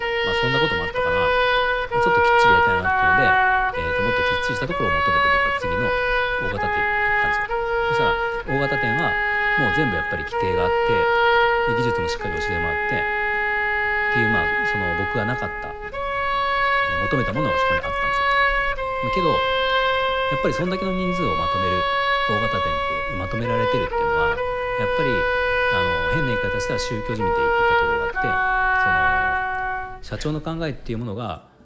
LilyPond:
\new Staff \with { instrumentName = "oboe" } { \time 4/4 \tempo 4 = 64 ais'4 b'4 ais'4 fis'4 | b'4 cis''4 b'4 gis'4 | ais'4 gis'2 ais'4~ | ais'4 gis'2.~ |
gis'4 cis''4. c''8 cis''4 | c''2 cis''2~ | cis''4 b'8 ais'8 b'2~ | b'4 ais'4 fis'2 | }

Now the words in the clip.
まあ、そんなこともあったから、まあ、ちょっときっちりやりたいなっていうので、えー、ともっときっちりしたところを求めて僕は次の大型店に行ったんですよ。そしたら大型店はもう全部やっぱり規定があって技術もしっかり教えてもらってっていうまあその僕がなかった、えー、求めたものがそこにあったんですよ。まあ、けどやっぱりそんだけの人数をまとめる大型店ってまとめられてるっていうのはやっぱりあの変な言い方したら宗教じみていたところがあってその社長の考えっていうものが、